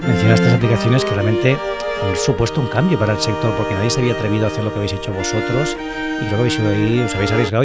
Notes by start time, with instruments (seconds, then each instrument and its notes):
0.00 cello F3, viola C4, violin A4 F5
0.60 cello G3, viola G4, violin A#4 D#5
0.90 cello G#3
1.18 cello A#3, viola F4, violin D5
1.48 viola G4
1.79 viola G#4
2.37 cello D#3, viola G4, violin D#5
5.13 cello D4, viola F4, violin F5
5.76 viola D#4, cello D#4, violin G5
6.34 cello D#3
6.91 cello A#3, viola D4, violin F5
7.24 violin G#4